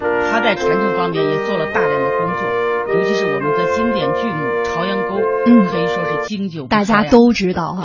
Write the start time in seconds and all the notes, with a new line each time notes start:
0.00 A#3 D4 F4 A#4
0.55 A3 C4 C5
1.12 G3 G4 A#4 D#5
1.72 A3 F4 C5
2.27 A#3 A#4 D5
2.85 G3 G4 D#5
3.40 A3 F4 C5
3.96 A#3 D5
4.28 A#4
5.13 A3 C5
5.69 A#3 A#4 D5
6.00 A4